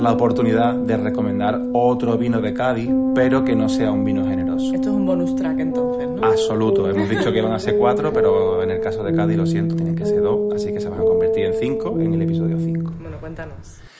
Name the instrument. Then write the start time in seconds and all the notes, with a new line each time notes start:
tuba
0.00 B3
2.85 C4
5.71 B3
6.19 A3
6.65 G3
7.15 F#3
7.62 G#3
8.11 A3
9.05 E3
10.00 G#3
10.97 A3
11.91 E3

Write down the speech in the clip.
la oportunidad de recomendar otro vino de Cádiz, pero que no sea un vino generoso. Esto es un bonus track entonces, ¿no? Absoluto. Hemos dicho que van a ser cuatro, pero en el caso de Cádiz, lo siento, tienen que ser dos, así que se van a convertir en cinco en el episodio cinco. Bueno, cuéntanos.